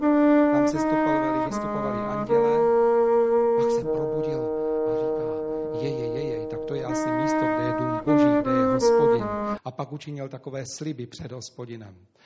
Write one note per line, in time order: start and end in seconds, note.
0.00 0.73 D4
0.73 1.50 D#4
1.50 2.27 G#3
2.27 3.81 A#3
3.81 6.87 D#3
6.87 8.02 D#4
8.06 8.43 D4
8.43 8.80 C4
8.80 9.17 A#3
9.17 9.56 G#3